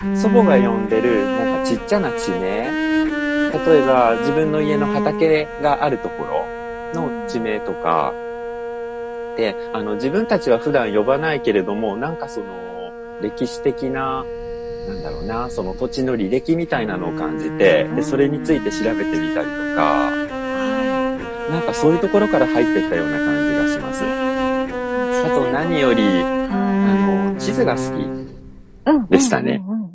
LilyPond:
\new Staff \with { instrumentName = "cello" } { \time 4/4 \tempo 4 = 68 g4 c'4 ais4 dis'8 d'8 | c'8 ais8 gis4 ais2~ | ais1~ | ais1~ |
ais2. dis4~ | dis4 dis'4 d'4 c'4 | ais4 dis'4 d'4 c'4 | b4 c'4 g4 c4 | }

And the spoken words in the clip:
祖母が呼んでる、なんかちっちゃな地名例えば、自分の家の畑があるところの地名とか、で、あの、自分たちは普段呼ばないけれども、なんかその、歴史的な、なんだろうな、その土地の履歴みたいなのを感じて、で、それについて調べてみたりとか、はい。なんかそういうところから入ってったような感じがします。えあと何より、はい、あの、地図が好きうんでしたね